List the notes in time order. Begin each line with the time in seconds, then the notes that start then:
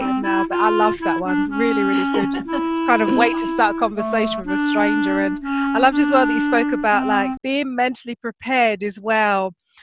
0.00 C4
0.22 E4
0.48 F4
0.98 E4
1.23 D4
1.48 C#4
2.44 E4
3.94 A3
4.44 D4
5.40 C#4
5.89 D4
6.90 C4